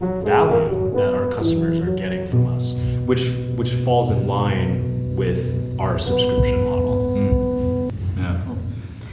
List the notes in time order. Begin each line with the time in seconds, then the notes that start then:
0.00 F#3
0.24 G#3
0.49 A#3
0.68 F#3
0.94 B3
1.40 E3
1.84 F#3
2.31 B2
6.06 B3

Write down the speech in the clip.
value that our customers are getting from us, which which falls in line with our subscription model. Yeah.